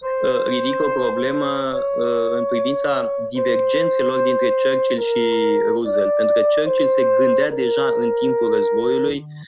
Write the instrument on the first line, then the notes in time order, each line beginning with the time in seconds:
horn
0.01 C5
1.70 C#5
3.34 C5
4.98 A#4
5.84 D5
6.65 C5
7.49 A#4